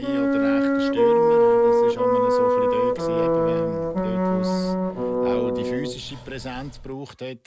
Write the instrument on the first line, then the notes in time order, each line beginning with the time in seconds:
bassoon
0.00 C#4
0.95 A#3
1.95 B3
2.96 E3
3.93 F#3
4.94 B2